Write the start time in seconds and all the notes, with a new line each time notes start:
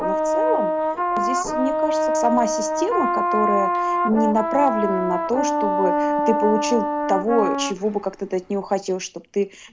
0.00 D#4
0.97 F4
1.47 D#4
2.90 F4
4.14 D4
4.35 E4
5.35 D4
7.26 C#4